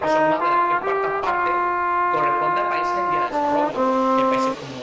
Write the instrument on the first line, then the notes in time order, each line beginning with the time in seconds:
trombone
0.02 D#4
0.40 F4
0.82 G4
1.25 F4
3.31 D4
3.74 C4